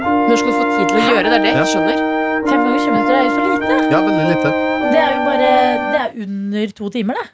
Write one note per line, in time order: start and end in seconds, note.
0.00 1.20 D4
0.00 1.21 F4
0.00 4.22 A#4
0.00 1.20 F5
1.20 2.40 D#4
1.20 2.41 D#4
1.20 2.42 G5
2.41 3.61 D4
2.41 3.60 F4
2.41 3.60 F5
3.60 4.80 D#4
3.60 4.83 D#4
3.60 6.00 G5
4.22 4.79 C5
4.79 6.00 B3
4.79 6.00 D4
4.79 6.00 D5